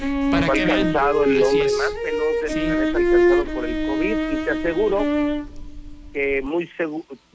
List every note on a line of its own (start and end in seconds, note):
0.00 0.47 C#4
0.47 0.96 D#4
0.97 1.96 G#4
1.96 2.45 A#4
2.47 2.94 D#4
2.94 3.44 F4
3.46 4.95 D#4
4.97 5.47 D4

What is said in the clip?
Para Fue que vean. alcanzado el Así hombre es. más veloz del Sí. planeta alcanzado por el COVID y te aseguro que muy seguro,